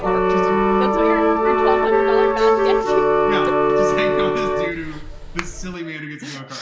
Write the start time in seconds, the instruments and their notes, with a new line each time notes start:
0.00 bassoon F#3, clarinet F#4, oboe A4, flute D5
0.48 bassoon G3
0.92 bassoon A3, clarinet E4
1.40 clarinet F#4
1.88 clarinet G4, flute C#5
2.36 clarinet A4
2.57 clarinet G4
2.83 bassoon D3, clarinet F#4, flute D5